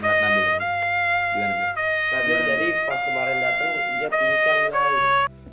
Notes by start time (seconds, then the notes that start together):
0.02 D#5
0.59 F5
1.76 D#5
2.90 F5
4.11 D#5
4.72 C#5